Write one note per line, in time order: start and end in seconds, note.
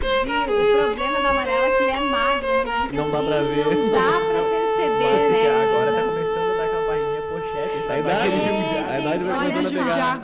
0.02 0.26 C5
0.27 0.47 A#4
0.47 0.96 G#4
0.97 1.45 C#5
1.45 1.93 C5
1.94 2.41 C#5
2.41 2.65 C5
2.65 2.89 A#4
2.94 9.44 A4